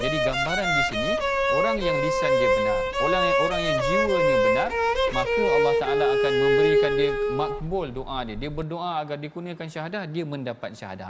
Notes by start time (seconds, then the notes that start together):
0.00 D#5
0.33 F5
0.48 F#5
0.62 F5
0.92 D#5
1.19 C#5
1.80 C5
2.92 C#5
3.50 D#5
3.80 C#5
4.07 C5
4.70 A#4
4.95 C5
5.13 C#5
5.24 A#4
5.84 G#4